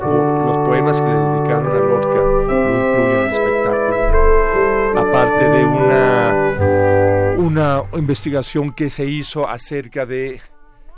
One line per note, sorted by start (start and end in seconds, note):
0.00 1.66 D3
0.00 1.63 F#4
0.00 1.63 A4
0.00 2.47 D5
1.63 2.48 G3
1.63 3.28 G4
1.63 2.45 B4
2.47 3.29 C4
2.47 3.29 C5
2.47 3.70 E5
3.28 4.10 G#3
3.28 4.91 E4
3.28 4.12 B4
3.72 3.91 D5
3.91 4.12 E5
4.10 4.51 A3
4.10 5.74 A4
4.10 4.94 C5
4.53 4.91 G3
4.91 5.33 F#3
4.91 6.54 D4
4.91 5.76 D5
5.35 5.76 D3
5.74 6.56 G3
5.74 6.56 G4
5.74 6.60 B4
6.54 7.39 G2
6.54 7.36 B3
6.54 7.40 D4
6.54 7.42 G4